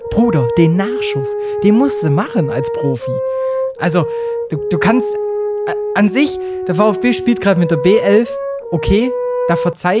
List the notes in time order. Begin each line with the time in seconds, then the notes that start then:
0.00 A#4
0.73 G#4
2.24 A#4
2.99 C5
3.76 A#4
4.50 G#4
5.99 F#4
7.50 B4
8.23 C#5
8.61 A#4
8.99 B4